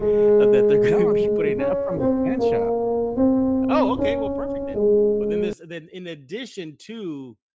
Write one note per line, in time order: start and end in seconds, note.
0.00 1.57 G#3
1.57 1.97 C#4
1.99 2.39 C4
2.39 3.16 A#3
3.16 3.95 C4
3.97 4.74 C#4
4.74 5.53 G#3